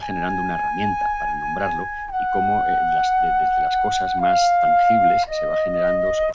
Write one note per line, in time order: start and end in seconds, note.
0.00 2.10 G#5
2.10 4.20 F#5
4.20 5.25 F5
5.27 6.32 D#5